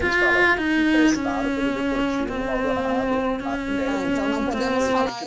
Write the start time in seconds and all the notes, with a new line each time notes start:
0.01 F4
0.57 D#4
1.14 C#4
2.28 C4
3.40 C#4
4.53 C4